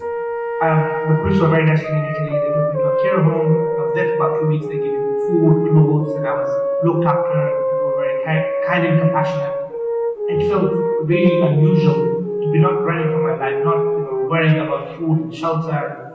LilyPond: \new Staff \with { instrumentName = "horn" } { \time 4/4 \tempo 4 = 130 ais'1 | dis''4 d''4 c''4 ais'4~ | ais'2 gis'2~ | gis'4 cis''2 c''4~ |
c''2 cis''2~ | cis''4 ais'4 gis'4 ais'4 | c''4 ais'4. gis'4. | ais'4 gis'4. g'8 dis'4 | }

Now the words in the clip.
Um, the police were very nice to me in Italy. They took me to a care home. I was there for about two weeks. They gave me food, clothes, and I was looked after. People were very kind and compassionate. It felt really unusual to be not running for my life, not you know worrying about food and shelter,